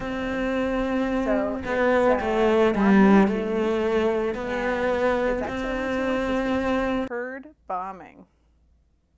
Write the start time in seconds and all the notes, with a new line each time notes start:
0.00 C4
1.65 B3
2.20 A3
2.75 G3
3.27 A3
4.34 B3
5.47 C4